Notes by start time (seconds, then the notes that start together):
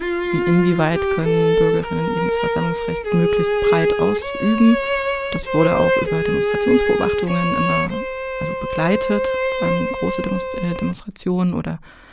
0.00 F4
0.92 G4
1.24 A4
1.82 A#4
3.03 G#4
4.21 C#5
5.45 C5
6.05 G#4
7.27 C#5
7.90 C5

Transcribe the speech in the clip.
wie inwieweit können Bürgerinnen eben das Versammlungsrecht möglichst breit ausüben. Das wurde auch über Demonstrationsbeobachtungen immer also begleitet, vor allem große Demonst äh, Demonstrationen oder